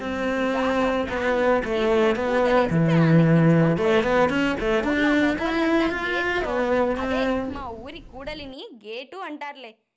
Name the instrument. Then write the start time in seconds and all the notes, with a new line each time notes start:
cello
0.00 C4
1.09 B3
1.64 A3
2.16 B3
2.70 E3
3.77 A3
4.03 B3
4.29 C#4
4.59 A3
4.83 D4
5.38 E4
5.90 F4
6.44 B3
6.96 C4